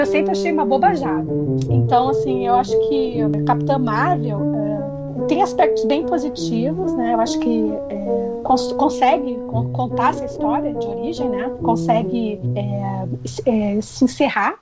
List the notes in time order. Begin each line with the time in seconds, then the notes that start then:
0.02 G3
0.83 F3
1.00 D#3
1.27 D3
1.45 C3
1.67 A#2
1.87 A#3
2.05 A3
2.25 G3
2.68 A3
3.14 D3
4.36 D4
4.75 C#4
5.18 B3
5.59 A3
6.00 B3
6.37 E3
6.82 E4
7.25 D#4
7.66 C#4
8.05 A#3
8.48 B3
9.52 B2
9.90 B3
10.12 C#4
10.38 D4
10.74 A#3
11.17 B3
11.60 E3
12.00 F#3
12.42 B2